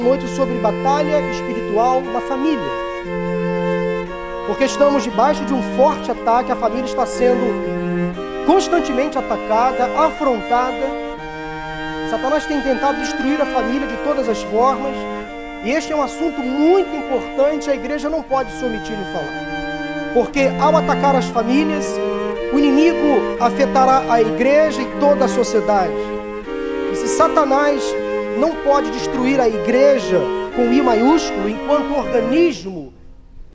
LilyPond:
<<
  \new Staff \with { instrumentName = "violin" } { \time 4/4 \tempo 4 = 59 c''2 cis''4 c''4 | cis''4 dis''4 c''2 | dis''4 f''2 g''4~ | g''2 f''2~ |
f''2 g''2 | f''4 dis''4 d''4 dis''4 | c''2 ais'4 c''4 | ais'4 dis''4 f''4 dis''4 | }
  \new Staff \with { instrumentName = "violin" } { \time 4/4 a'2 ais'4 a'4 | ais'2 gis'2 | g'4 c''4 ais'2~ | ais'4 c''2 ais'4~ |
ais'1 | a'4 ais'2.~ | ais'8 gis'16 g'16 gis'4 dis'2 | g'4 c''8 ais'8 gis'4 ais'8 c''8 | }
  \new Staff \with { instrumentName = "viola" } { \time 4/4 f'1~ | f'4 dis'2 f'4 | dis'2 d'4 dis'4~ | dis'2. d'4~ |
d'2 dis'4 d'4 | c'4 g'4 f'4 dis'4~ | dis'2 g'4 gis'4 | dis'4 gis'8 fis'8 f'8 dis'8 cis'8 c'8 | }
  \new Staff \with { instrumentName = "cello" } { \time 4/4 f2 ais4 f4 | ais8 gis8 g4 gis4 g8 f8 | c'4 gis4 ais4 dis4 | dis'8 d'8 c'8 ais8 gis4 ais4~ |
ais2 dis2 | f4 g8 gis8 ais8 gis8 g8 dis8 | gis8 g8 gis4 cis'8 c'8 ais8 gis8 | dis'8 dis8 gis4 cis'8 c'8 ais8 dis8 | }
>>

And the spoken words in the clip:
noite sobre batalha espiritual na família. Porque estamos debaixo de um forte ataque, a família está sendo constantemente atacada, afrontada. Satanás tem tentado destruir a família de todas as formas, e este é um assunto muito importante, a igreja não pode se omitir em falar. Porque ao atacar as famílias, o inimigo afetará a igreja e toda a sociedade. E se Satanás não pode destruir a igreja com I maiúsculo, enquanto organismo,